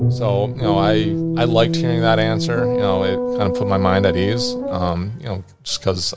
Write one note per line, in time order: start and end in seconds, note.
0.00 0.59 B2
0.61 2.54 E3
2.55 4.60 B3
4.60 4.89 C#4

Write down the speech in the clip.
So, you know, I, I liked hearing that answer. You know, it kind of put my mind at ease, um, you know, just because